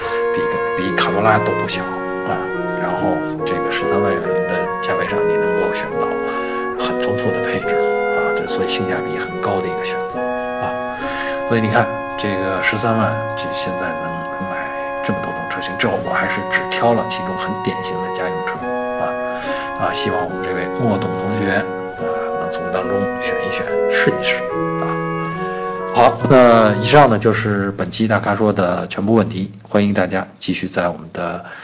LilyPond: <<
  \new Staff \with { instrumentName = "trumpet" } { \time 4/4 \tempo 4 = 71 cis''4. c''8 ais'2 | cis''4 dis''8 cis''8 b'4 cis''4 | dis''4 f''4 fis''2 | gis''1~ |
gis''2. ais''4~ | ais''2 gis''2 | fis''2. dis''4 | e''8 dis''8 cis''2 b'4 | }
  \new Staff \with { instrumentName = "horn" } { \time 4/4 ais'4 gis'4 fis'2 | f'4 ais'4 gis'4. fis'8~ | fis'4 gis'4 fis'4 ais'4 | dis''4 cis''2.~ |
cis''1~ | cis''4 ais'4 dis''4 cis''8 gis'8 | ais'2 cis''4 b'4~ | b'2 ais'4 fis'4 | }
  \new Staff \with { instrumentName = "trombone" } { \time 4/4 f'4. dis'8 cis'4 dis'4 | cis'8 b8 ais4 dis'4 cis'4 | b8 ais8 b4 cis'4 fis'4~ | fis'4 f'2.~ |
f'2. fis'4~ | fis'2. f'4 | cis'2 fis'2 | b4 gis'4 fis'8 e'8 dis'4 | }
  \new Staff \with { instrumentName = "tuba" } { \time 4/4 ais4 f4 fis4 f8 dis8 | ais8 gis8 fis4 gis4 ais4 | b4 gis4 ais4 fis4 | b4 cis'2.~ |
cis'2. fis4~ | fis2 b4 cis'4 | fis2 ais4 b8 ais8 | gis8 fis8 e4 fis4 b,4 | }
>>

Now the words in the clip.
比个比卡罗拉都不小啊。然后这个十三万元的价位上，你能够选到很丰富的配置啊，这所以性价比很高的一个选择啊。所以你看，这个十三万，就现在能能买这么多种车型，这我还是只挑了其中很典型的家用车啊啊！希望我们这位莫董同学啊，能从当中选一选，试一试啊。好，那以上呢就是本期大咖说的全部问题，欢迎大家继续在我们的。